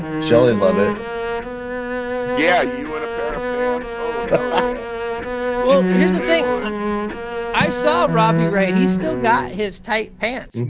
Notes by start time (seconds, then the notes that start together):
0.00 D#3
0.49 G#3
0.96 A#3
1.43 B3
2.86 A#3
3.34 B3
3.81 A#3
4.29 B3
4.76 A#3
5.23 B3
5.70 F#3
6.17 B3
6.62 G#3
7.13 A#3
7.60 B3
8.06 E3
8.53 F#3
9.03 B2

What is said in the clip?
Shelly'd love it. Yeah, you in a pair of pants. Oh hell yeah. well, He'd here's the thing. fizzling. I saw Robbie Ray. He still got his tight pants Mhm.